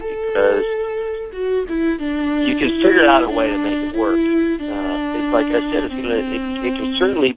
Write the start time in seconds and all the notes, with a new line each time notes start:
0.00 A4
1.33 F#4
1.68 E4
1.99 D4
2.62 E4
3.28 D4
3.93 E4
4.59 D4
5.89 C4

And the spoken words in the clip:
because you can figure out a way to make it work. Uh, it's like I said, it's gonna it, it can certainly